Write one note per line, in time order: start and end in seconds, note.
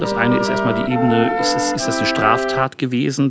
0.00 0.88 G3
0.00 0.89 G4
0.00 0.89 A#4
0.00 0.45 D5
0.45 0.89 E5
0.89 1.34 A3
0.89 1.33 C4
0.89 1.77 A4
0.89 1.76 F5
1.35 1.78 B3
1.35 1.80 D4
1.76 2.65 C4
1.76 2.21 E4
1.76 2.65 G4
1.76 2.64 E5
2.21 2.65 G4